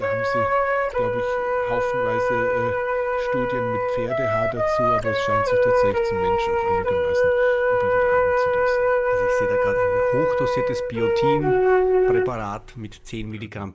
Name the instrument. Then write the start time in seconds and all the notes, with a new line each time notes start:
flute
0.00 C#5
0.93 B4
4.08 E5
4.56 D#5
5.04 C#5
5.47 B4
5.93 A#4
6.83 B4
10.95 A#4
11.39 F#4